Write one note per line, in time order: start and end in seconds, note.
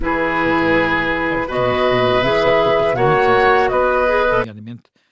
0.00 1.47 E3
0.00 1.48 E4
0.00 1.47 G#4
0.00 1.50 B4
1.47 2.21 B2
1.47 2.22 F#4
1.47 2.95 B4
1.47 2.23 D#5
2.22 2.96 E3
2.22 2.95 G#4
2.22 2.95 E5
2.95 3.70 A#3
2.95 4.06 F#4
2.95 3.70 C#5
2.95 3.68 F#5
3.68 4.44 B3
3.68 4.44 B4
3.68 4.42 D#5
4.07 4.25 G#4
4.28 4.44 A4